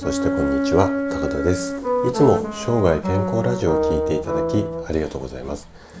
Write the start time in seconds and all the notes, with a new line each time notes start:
0.00 C#4
1.82 B3
2.13 A3
2.41 G#3
3.02 F#3
3.64 D#3
4.24 E3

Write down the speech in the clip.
そしてこんにちは高田です。いつも生涯健康ラジオを聞いていただきありがとうございます。